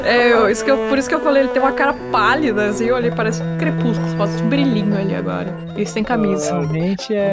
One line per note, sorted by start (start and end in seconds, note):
0.00 0.50 B3
0.52 0.96 A3
0.96 1.96 B3
1.99 2.98 B2
2.98 5.98 E3